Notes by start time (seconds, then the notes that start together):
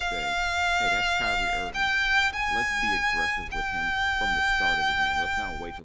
0.00 F5
1.74 G5
2.32 G#5
3.51 G5